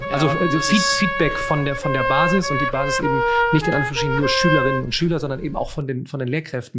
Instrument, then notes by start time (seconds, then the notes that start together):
oboe
0.00 C#5
1.82 C5
2.41 C#5
2.73 C5
3.02 A#4
3.61 G#4
3.95 A#4
4.21 C5